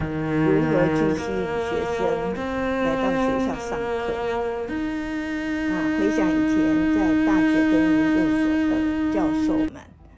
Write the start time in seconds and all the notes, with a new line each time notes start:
0.00 D#3
1.18 A#3
2.35 C4
3.53 A#3
4.68 D#4